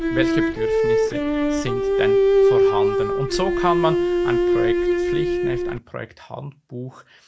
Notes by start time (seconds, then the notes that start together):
0.00 E4
0.56 A4
1.11 D4
1.65 G4
3.29 F4